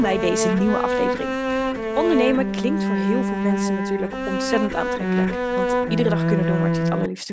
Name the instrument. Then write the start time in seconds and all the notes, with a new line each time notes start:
cello
0.00 A3
0.57 B3
1.18 C4
1.75 A3
2.36 G3
4.11 C4
4.72 B3
4.99 F#3
5.30 B3
5.87 E3